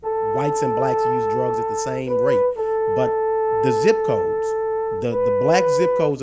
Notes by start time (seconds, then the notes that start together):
0.02 A4
2.06 B4
2.56 A4
5.09 B4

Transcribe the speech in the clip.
whites and blacks use drugs at the same rate, but the zip codes, the, the black zip codes